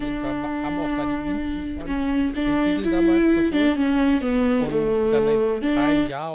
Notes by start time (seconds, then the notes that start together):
0.00 D4
1.86 C#4
2.35 D4
2.84 E4
3.52 D4
3.75 C#4
4.21 B3
4.70 A3
5.62 D4